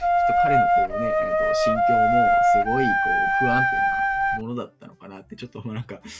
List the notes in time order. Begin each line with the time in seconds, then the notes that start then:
0.00 F5
0.89 D#5
1.75 F5
2.64 G5